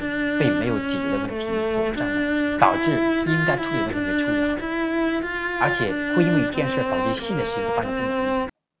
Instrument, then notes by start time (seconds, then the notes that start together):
cello
0.00 D4
0.65 C#4
1.28 A3
1.94 D4
2.62 E4
3.26 F4
3.57 E4
3.92 D4
4.59 E4
5.22 F4
5.87 D4
6.52 C4
7.18 A#3
7.83 C4